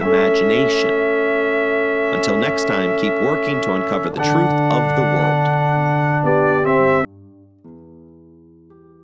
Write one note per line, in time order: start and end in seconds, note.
0.00 4.17 A3
0.00 4.16 C#4
0.00 6.23 A4
0.00 4.14 E5
4.17 6.23 D3
4.17 6.62 D4
4.17 6.25 F#5
6.23 6.64 B3
6.23 7.05 G4
6.23 6.65 D5
6.62 7.04 C4
6.62 7.05 C4
6.62 7.05 E5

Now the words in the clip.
imagination. Until next time, keep working to uncover the truth of the world.